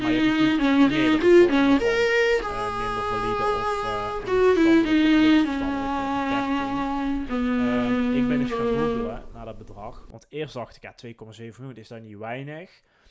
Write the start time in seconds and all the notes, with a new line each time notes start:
0.00 D#4
0.58 C#4
0.90 D#4
1.21 F4
1.48 C#4
1.80 A#4
2.42 G#4
4.27 F#4
4.56 E4
4.84 D#4
5.44 C#4
7.29 B3
8.50 A#3